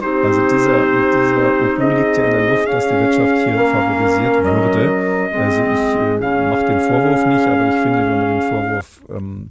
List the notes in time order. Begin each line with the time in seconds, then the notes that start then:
0.00 C4 D#4 G4 C5
1.79 G#4 D#5
2.65 C#4 F5
3.54 A#3 A#4
4.42 F#3 D#5
5.31 G#3 C4 G#4
6.19 C#3 C#4 F5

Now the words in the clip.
Also dieser, dieser Ogu liegt ja in der Luft, dass die Wirtschaft hier favorisiert würde. Also ich äh, mache den Vorwurf nicht, aber ich finde, wenn man den Vorwurf ähm,